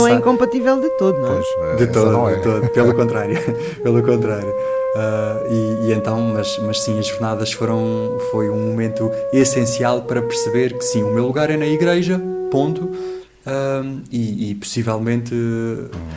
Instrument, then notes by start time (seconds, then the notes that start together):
horn
0.00 A#4
0.59 C5
1.86 A#4
3.76 G#4
4.39 C5
5.02 C#5
7.54 B4
8.82 C#5
10.04 A#4
10.70 B4
11.36 A#4
11.98 F#4